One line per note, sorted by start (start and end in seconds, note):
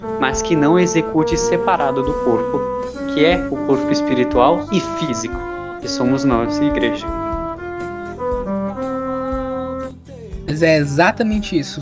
0.01 1.16 A3
1.16 1.74 A#3
1.75 2.91 B3
2.93 3.51 C#4
3.52 4.66 D4
4.66 5.24 E4
5.24 5.81 F4
5.81 6.40 C#4
6.42 6.99 D4
6.99 7.57 E4
7.57 8.15 F4
8.17 8.44 B3
8.44 8.73 G3
8.74 9.90 C4